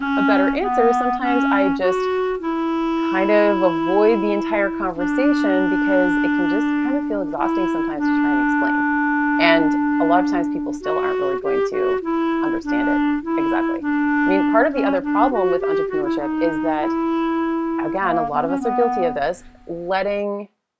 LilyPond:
\new Staff \with { instrumentName = "clarinet" } { \time 4/4 \tempo 4 = 100 cis'4 b4 cis'4 fis'4 | e'1~ | e'16 d'2.~ d'8.~ | d'16 e'4 d'2~ d'8.~ |
d'2 fis'4 g'8 fis'8 | e'4 d'4 e'4 d'4~ | d'8 cis'8 d'8 fis'8 g'8 fis'16 e'16 dis'4 | e'2 ais8 b16 cis'16 b4 | }